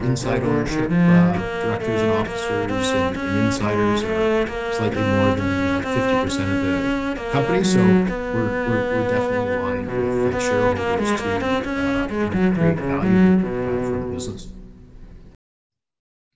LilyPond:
\new Staff \with { instrumentName = "cello" } { \time 4/4 \tempo 4 = 134 ais,8 c8 d8 dis8 f4 ais4 | a4 ais4 c'4 cis'4 | gis4 a4 ais4 c'4 | cis'4 c'4 cis'2 |
ais4 fis4 b2~ | b2 b,4 b4 | ais8 gis8 ais8 c'8 cis'4 gis8 fis8 | e8 cis8 fis4 b,2 | }